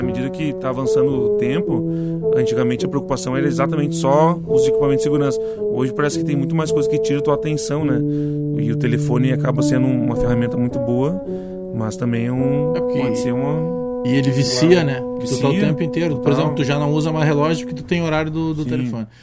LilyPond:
\new Staff \with { instrumentName = "tuba" } { \time 4/4 \tempo 4 = 108 fis4. a8 gis4 e4 | a4 fis4 e2 | a2 gis4 e4 | a2 d2~ |
d4~ d16 d'4 b4 cis'8.~ | cis'16 fis2 b4.~ b16~ | b1~ | b1 | }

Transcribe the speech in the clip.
À medida que tá avançando o tempo, antigamente a preocupação era exatamente só os equipamentos de segurança. Hoje parece que tem muito mais coisa que tira tua atenção, né? E o telefone acaba sendo uma ferramenta muito boa, mas também é um É porque- pode ser uma E ele vicia, né? Tu tá o Vicia, tempo inteiro. Por total. exemplo, tu já não usa mais relógio porque tu tem horário do, do telefone.